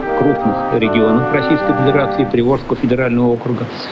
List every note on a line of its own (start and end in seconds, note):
0.00 0.39 D#3
0.00 0.79 A#3
0.00 0.38 G4
0.00 0.78 G4
0.39 0.77 C3
0.39 0.78 D#4
0.77 1.54 D3
0.77 1.18 A3
0.77 2.35 D4
0.77 1.56 F#4
1.19 1.37 A#3
1.37 1.56 C4
1.57 2.35 G2
1.57 2.37 A#3
1.57 2.34 G4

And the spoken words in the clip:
крупных регионов Российской Федерации, Приволжского федерального округа.